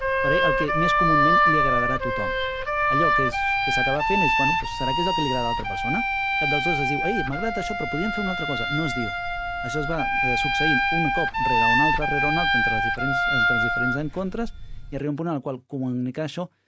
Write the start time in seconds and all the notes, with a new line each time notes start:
0.00 C5
0.67 D5
2.00 C5
2.65 D5
3.32 G5
3.98 A5
4.63 A#5
5.63 G5
7.32 F5
9.97 G5
11.33 A5
12.01 G5
12.98 F5